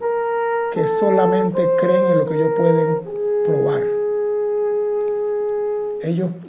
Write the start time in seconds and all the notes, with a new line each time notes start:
0.00 A#4
0.75 A4
1.53 C5
2.26 A#4
3.05 G#4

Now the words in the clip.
que solamente creen en lo que ellos pueden probar. Ellos